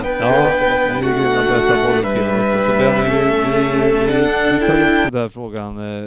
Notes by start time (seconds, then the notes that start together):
0.00 B3 D4 B4 G5
1.02 A3 F#4 F#5
2.03 G3 B4 E5
3.03 A3 C#4 A4
4.06 D4 F#5
4.59 E4 G5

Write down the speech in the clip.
är Ja, ni är grymma bästa podden skriven också. Så Benny, vi, vi, vi, vi tar upp den där frågan.